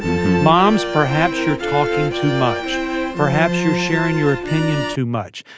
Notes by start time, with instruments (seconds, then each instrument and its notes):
0.00 cello F3, viola F4, violin A4 A5
0.53 cello A#3, violin D5 G5
1.08 cello C4, viola E4, violin C5
1.32 violin A#4
1.58 cello D4, viola F4, violin A4 F5
1.87 cello C4
2.10 cello A#3, violin D5 G5
2.61 cello C4, viola E4, violin C5
3.14 cello F3, viola F4, violin A5
3.93 cello F4
4.42 cello D4, violin D5 A#5